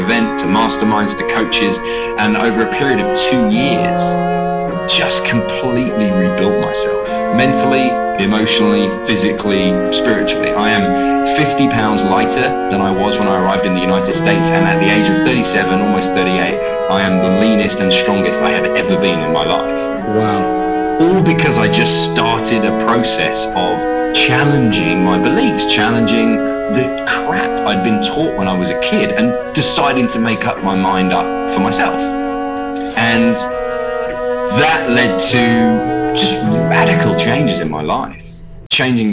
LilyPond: <<
  \new Staff \with { instrumentName = "flute" } { \time 4/4 \tempo 4 = 51 cis''2 fis''4 f''4 | dis''2 f''4 cis''4 | dis''4 f''4 fis''4 dis''4 | gis''4 fis''4 e''4 dis''4 |
e''4 fis''4 gis''4 fis''4~ | fis''4 gis''4 e''4 fis''4 | dis''4 cis''4 fis''2 | dis''4. e''8 fis''4 e''4 | }
  \new Staff \with { instrumentName = "horn" } { \time 4/4 gis'4 ais'4. c''8 cis''4~ | cis''4 c''2 ais'4 | gis'2 fis'4. b'8~ | b'4 ais'4 b'8 cis''8 b'4~ |
b'4 a'4 gis'4 cis''4 | b'8 a'8 gis'2 fis'4~ | fis'1~ | fis'4 b'8 ais'8 b'8 a'8 gis'4 | }
  \new Staff \with { instrumentName = "cello" } { \time 4/4 f'2 fis'4 gis'4 | ais'4 gis'4 f'2 | dis'4 cis'2 b4 | e'8 dis'8 cis'4 gis'4 fis'4 |
b8 cis'8 dis'4 e'2 | dis'2 cis'2 | b2 cis'2 | b8 ais8 b8 cis'8 dis'4 b4 | }
  \new Staff \with { instrumentName = "double bass" } { \time 4/4 cis'4 ais4 dis'4 f4 | fis4 gis4 a4 ais4 | c'4 cis'4 ais4 b4 | e4 fis4 gis8 ais8 b8 a8 |
gis4 fis4 e4 a4 | b4 c'4 cis'4 ais4 | b2 ais2 | b2 b,4 e4 | }
>>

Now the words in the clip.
event to masterminds to coaches. And over a period of two years, just completely rebuilt myself mentally, emotionally, physically, spiritually. I am 50 pounds lighter than I was when I arrived in the United States. And at the age of 37, almost 38, I am the leanest and strongest I have ever been in my life. Wow all because I just started a process of challenging my beliefs, challenging the crap I'd been taught when I was a kid, and deciding to make up my mind up for myself. And that led to just radical changes in my life, changing